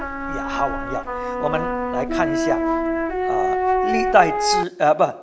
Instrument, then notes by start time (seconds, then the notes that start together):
flute
0.00 C#4
1.05 B3
2.09 E4
3.09 F#4
4.16 G#4